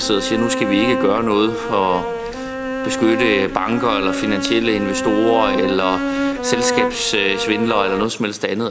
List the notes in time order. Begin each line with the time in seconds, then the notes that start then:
0.00 C4
1.18 A#3
2.32 C4
3.49 C#4
4.63 C4
5.78 C#4
6.35 B3
6.91 A#3